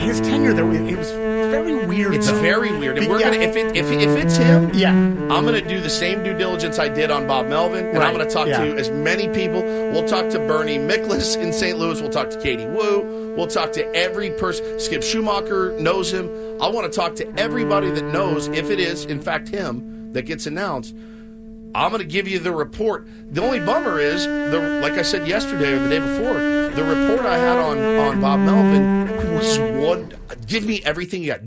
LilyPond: \new Staff \with { instrumentName = "cello" } { \time 4/4 \tempo 4 = 64 a,4 a4 gis4 a4 | d8 e8 fis8 d8 a2~ | a1~ | a1~ |
a2~ a8 d4.~ | d8 a2.~ a8~ | a4 d'2 cis'4 | d'8 cis'8 b8 a8 g4 a4 | }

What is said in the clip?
His tenure there, it it was very weird. It's though. very weird, and we're yeah. gonna if it if if it's him, yeah. I'm going to do the same due diligence I did on Bob Melvin, and Right, I'm going to talk yeah. to as many people. We'll talk to Bernie Miklasz in St. Louis. We'll talk to Katie Woo. We'll talk to every person. Skip Schumaker knows him. I want to talk to everybody that knows if it is, in fact, him that gets announced. I'm going to give you the report. The only bummer is the like I said yesterday or the day before, the report I had on on Bob Melvin was one. Give me everything you got.